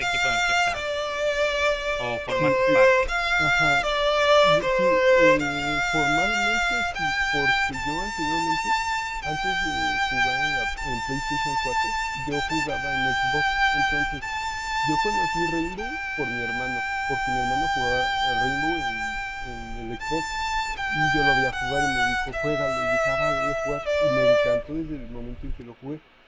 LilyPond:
\new Staff \with { instrumentName = "violin" } { \time 4/4 \tempo 4 = 78 f''4 d''2 c''4 | f''4 d''4 c''4 f''4~ | f''4 g''4 a''2 | g''2 a''2 |
g''16 a''16 g''2 a''4.~ | a''8 g''2.~ g''8~ | g''2 a''4 g''4 | fis''4 e''2 d''4 | }